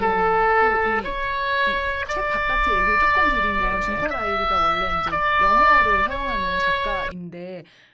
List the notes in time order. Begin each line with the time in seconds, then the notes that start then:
0.00 A4
1.04 C#5
2.08 D5
4.10 E5
5.11 D5
6.09 C#5